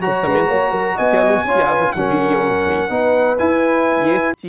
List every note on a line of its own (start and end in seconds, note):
0.00 0.24 F#3
0.00 1.46 F#4
0.00 0.26 C#5
0.00 0.97 A#5
0.26 0.48 G#3
0.26 0.47 B4
0.47 0.71 A#3
0.47 0.70 C#5
0.70 0.95 F#3
0.70 0.94 A#4
0.95 1.44 B3
0.95 1.43 D#5
0.95 1.92 G#5
1.44 1.92 C#4
1.44 1.96 F4
1.44 1.68 C#5
1.68 1.92 B4
1.92 2.89 F#3
1.92 2.89 C#4
1.92 2.92 A#4
1.92 3.37 F#5
2.89 3.37 B3
2.89 3.37 D#4
2.89 4.34 B4
3.38 4.34 E4
3.38 4.34 G#5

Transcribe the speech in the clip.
Testamento se anunciava que viria um rei. E este